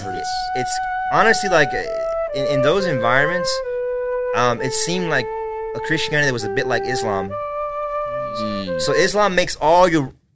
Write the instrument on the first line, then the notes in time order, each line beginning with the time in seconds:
flute
0.00 F#5
1.83 E5
2.28 D5
2.78 C5
3.62 B4
4.57 A4
6.38 G4
7.29 D5
8.66 C5